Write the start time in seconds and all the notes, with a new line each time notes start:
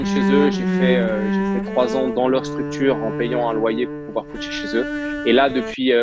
0.01 G3
0.53 F#3
1.11 G3
1.64 A3
2.18 D3
4.35 D4
5.48 A3